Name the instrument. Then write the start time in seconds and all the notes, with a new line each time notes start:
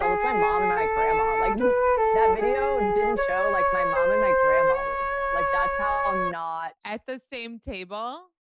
flute
0.00 G#4
0.76 A4
1.59 B4
1.97 A4
2.38 G#4
3.16 C#5
3.95 C5
4.74 C#5